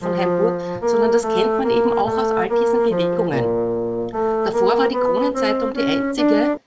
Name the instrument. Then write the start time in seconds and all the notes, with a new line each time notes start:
bassoon
0.01 F3
0.81 A#3
1.22 A3
1.63 A#3
2.05 A3
2.48 A#3
2.89 F3
3.29 A#2
4.12 A3
4.51 A#3
4.91 B3
5.33 C4
5.73 C#4
6.16 D4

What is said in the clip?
von Heimburg, sondern das kennt man eben auch aus all diesen Bewegungen. Davor war die Kronenzeitung die einzige